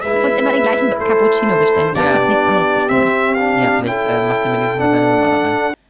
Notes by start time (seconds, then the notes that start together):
0.00 G#3 E4 B4 E5
0.98 A3 A4 C5
1.93 B3 D4 G4 D5
2.88 C4 E5
3.34 D4 F5
3.83 C#4 E4 A4 G5
4.77 D4 F#5